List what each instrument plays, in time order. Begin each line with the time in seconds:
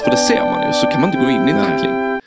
0.00 tuba B3, trombone D4, horn D5, trumpet G5
1.12 tuba C4, trombone E4, horn G4